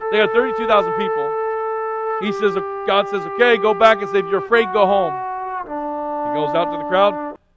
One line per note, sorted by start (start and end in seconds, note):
0.00 2.24 A4
2.24 4.51 G4
4.51 5.64 F#4
5.65 7.35 D4